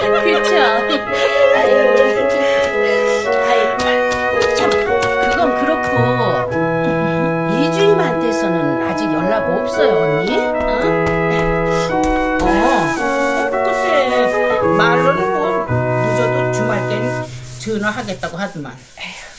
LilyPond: <<
  \new Staff \with { instrumentName = "trumpet" } { \time 4/4 \tempo 4 = 111 dis''2 e''4 dis''4 | e''2. dis''4~ | dis''8 e''8 fis''4 dis''2 | gis''1~ |
gis''2 fis''4. e''8~ | e''2 fis''4 gis''4 | fis''4 e''4 dis''4 cis''4~ | cis''4 b'2. | }
  \new Staff \with { instrumentName = "horn" } { \time 4/4 c''2 cis''4 c''4 | cis''4 b'4 cis''4 b'4~ | b'4 cis''4 b'2~ | b'1~ |
b'4 cis''2 b'4~ | b'1 | cis''2 b'2 | ais'4 fis'2. | }
  \new Staff \with { instrumentName = "trombone" } { \time 4/4 gis'1~ | gis'2 fis'2 | gis'4 fis'2. | e'1~ |
e'2. dis'4 | gis'2 fis'4 e'4 | cis'4 fis'4. gis'16 a'16 gis'4 | fis'8 e'8 dis'2. | }
  \new Staff \with { instrumentName = "tuba" } { \time 4/4 gis2 cis'4 gis4 | cis'4 gis4 ais4 b4 | ais8 gis8 ais4 b4 b,4 | e2. e'4~ |
e'8 dis'8 cis'8 b8 a4 b4 | e2 dis'4 e'4 | ais2 b4 e4 | fis4 b,2. | }
>>